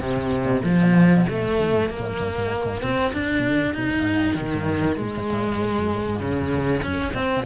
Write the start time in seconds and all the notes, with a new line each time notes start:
0.00 C3
0.64 F3
1.29 A3
1.89 A#3
2.81 C4
3.13 D4
3.74 D#4
4.34 D#3
4.96 G#3
6.19 C#3
6.82 C#4
7.13 C4